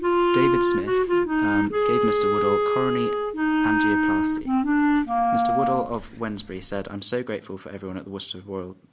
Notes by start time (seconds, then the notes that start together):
0.00 F4
0.84 F#4
1.06 F4
1.25 D#4
1.70 G#4
3.34 D#4
4.44 C4
4.63 D4
5.05 A#3